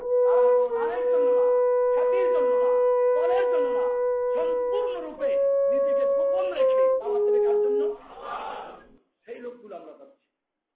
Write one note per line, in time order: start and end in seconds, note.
0.00 0.69 B4
0.69 0.92 A#4
0.92 5.14 B4
5.17 6.56 C#5
6.56 7.02 C5
7.02 7.96 G#4